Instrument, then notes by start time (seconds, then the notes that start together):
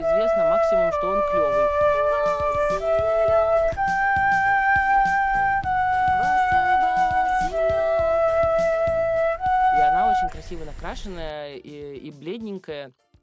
flute
0.00 E5
0.91 D5
2.79 E5
3.75 G5
5.62 F#5
7.50 E5
9.37 F#5